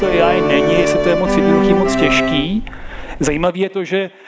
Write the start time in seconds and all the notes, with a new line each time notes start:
0.00 D3 A3 F#4 D5
1.23 G3 B3 G4
1.83 C3 C4 E5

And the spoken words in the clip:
to AI není, jestli to je moc jednoduchý, moc těžký. Zajímavé je to, že